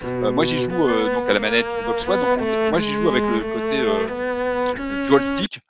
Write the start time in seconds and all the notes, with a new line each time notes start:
0.02 B2
0.70 B3
1.37 A#3
2.05 B3
2.39 A3
2.75 G#3
3.41 A3
4.08 B3
4.77 C#4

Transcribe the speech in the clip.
Moi, j'y joue donc à la manette Xbox One. Donc, on- moi, j'y joue avec le côté dual stick.